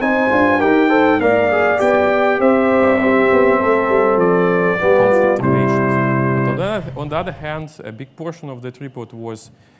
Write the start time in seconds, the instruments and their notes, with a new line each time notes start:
0.00 tuba C4, trombone D#4, horn C5, trumpet G#5
0.29 tuba D4, trombone F4
0.59 tuba D#4, trombone G4, horn A#4, trumpet G5
0.88 trombone A4, horn C5
1.19 tuba A#3, trombone A#4, horn D5, trumpet F5
1.50 trombone G#4
1.77 tuba B3, trombone G4, trumpet G5
2.39 tuba C4, horn C5, trumpet E5
2.98 trombone C4, horn G4
3.32 tuba B3
3.59 tuba A3, horn A4
3.88 tuba G3
4.16 tuba F3, trumpet D5
4.78 tuba G3, trombone B3, horn G4
5.11 horn F4
5.39 tuba C3, trombone G3, horn E4, trumpet C5